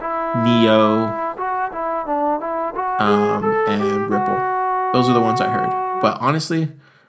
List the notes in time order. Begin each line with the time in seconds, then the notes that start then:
0.00 E4
1.37 F#4
1.71 E4
2.06 D4
2.40 E4
2.75 F#4
3.05 G#4
3.41 A4
3.79 G4
4.11 F#4